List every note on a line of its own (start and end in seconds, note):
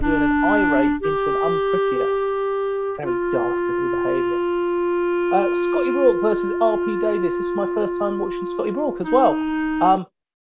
0.01 1.00 D4
1.00 3.00 G4
3.02 9.02 F4
9.02 9.98 D#4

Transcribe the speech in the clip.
doing an irate into an unprettier. Very dastardly behavior. Uh, Scotty Rourke versus RP Davis. This is my first time watching Scotty Rourke as well. Um,